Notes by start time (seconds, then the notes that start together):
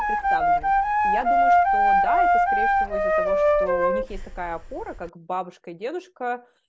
0.00 G#5
0.22 G5
0.38 F5
0.62 G5
0.81 G#5
1.23 F5
1.64 G5
2.04 F5
2.45 G5
2.89 D#5
3.26 D5
3.66 C5